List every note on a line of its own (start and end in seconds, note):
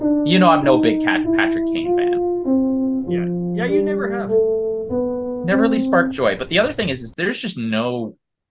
0.00 0.61 D4
0.62 1.24 D#4
1.24 1.84 E4
1.84 2.45 F4
2.45 3.06 C4
3.06 3.67 F3
3.67 4.27 G3
4.27 4.89 A3
4.90 5.50 B3
5.50 6.12 C4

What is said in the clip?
you know, I'm no big cat Patrick Kane fan. Yeah, yeah, you never have never really sparked joy. But the other thing is, is there's just no